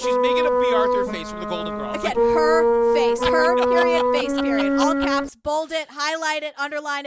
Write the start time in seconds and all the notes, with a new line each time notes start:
0.00 B3
1.06 G#3
2.14 A#3
3.17 B3
4.21 C#4